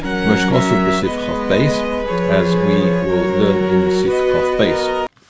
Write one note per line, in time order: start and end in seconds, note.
0.00 1.04 F#3
0.00 1.03 C#4
0.00 1.01 A#4
0.00 0.52 F#5
0.52 1.03 E5
1.01 2.06 G#3
1.01 2.04 B3
1.01 3.05 B4
1.01 2.06 D#5
2.04 3.08 F3
2.04 3.05 G#4
2.04 4.09 C#5
3.05 4.06 F#3
3.05 5.07 F#4
3.05 4.06 A#4
4.06 5.07 B3
4.06 4.57 B4
4.06 5.07 D#5
4.64 5.07 A#4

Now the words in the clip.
Kamosh Kosuv Basif Chaf Base, as we will learn in Sif Chaf Base.